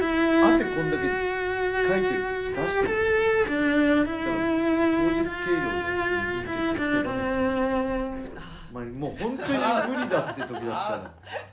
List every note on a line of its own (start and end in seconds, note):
0.00 0.59 E4
0.59 2.54 F#4
2.54 2.84 G4
2.86 3.46 A4
3.47 4.05 D4
4.05 5.25 E4
5.25 6.45 F4
6.46 6.76 E4
6.77 7.04 D4
7.04 8.24 C4